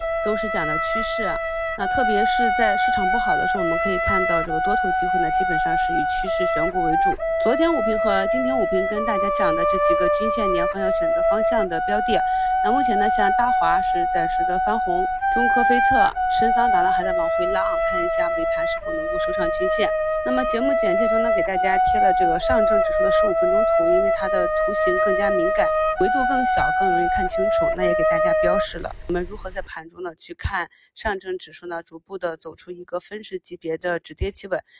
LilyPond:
\new Staff \with { instrumentName = "flute" } { \time 4/4 \tempo 4 = 67 e''2 fis''2 | e''4 fis''2 e''8 fis''16 g''16 | e''2 d''2 | e''4 fis''2.~ |
fis''4 g''4 fis''4 e''4~ | e''4 dis''2 e''4 | fis''4 e''8 dis''8 e''4 dis''4~ | dis''4 fis''4. e''8 dis''4 | }